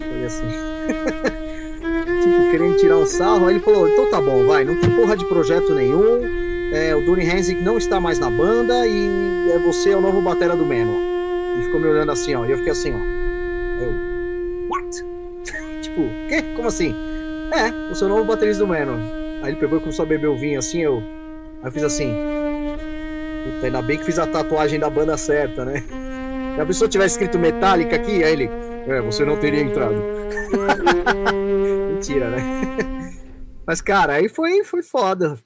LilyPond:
\new Staff \with { instrumentName = "viola" } { \time 4/4 \tempo 4 = 58 dis'4.~ dis'16 e'16 f'8 g'8 f'8 gis'8 | g'8 f'8 g'4 f'2~ | f'1~ | f'2. dis'4~ |
dis'1~ | dis'4 d'4 dis'2~ | dis'4 c'4 ais2 | gis4. g16 f16 g4 c'4 | }